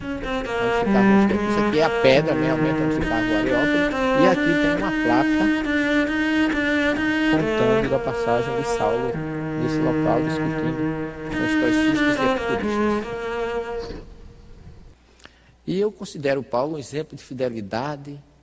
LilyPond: \new Staff \with { instrumentName = "cello" } { \time 4/4 \tempo 4 = 138 cis'8 c'8 ais4 g4 gis4 | ais4 dis2 dis'4 | d'4 c'4 d'4 dis'4~ | dis'4 d'4 dis'4 d'4 |
dis'4 a4 ais2~ | ais4 dis2.~ | dis2 dis'4. d'8 | c'8 ais8 gis4 ais2 | }